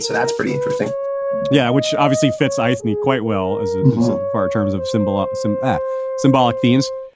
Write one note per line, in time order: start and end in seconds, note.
0.00 0.39 A#4
0.46 0.81 B4
0.81 1.60 C#5
1.60 2.38 D#5
2.38 2.78 C#5
2.79 3.19 G#4
3.22 3.98 A#4
3.98 4.77 C#5
4.77 7.13 C5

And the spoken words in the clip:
So that's pretty interesting. Yeah, which obviously fits Eithne quite well as, mm-hmm. as far in terms of symbol, sim, ah, symbolic themes.